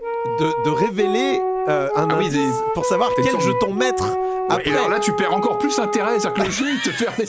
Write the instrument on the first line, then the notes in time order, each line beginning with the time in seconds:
saxophone
0.00 A#4
0.93 F#4
1.84 G#4
2.31 A4
2.77 B4
3.70 F#4
4.64 G#4